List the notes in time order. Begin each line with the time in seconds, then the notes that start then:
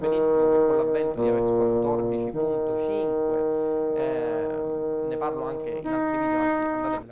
0.00 D#3
1.14 A#2
2.32 D#3
5.83 D#4